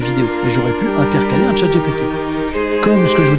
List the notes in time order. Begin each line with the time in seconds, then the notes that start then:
0.00 A#3 D4 F4 A#4
0.84 G3 G4
1.68 D#3 D#4
2.51 G#3 G#4 C5
2.95 G4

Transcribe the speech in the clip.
vidéo, mais j'aurais pu intercaler un ChatGPT. Comme ce que je vous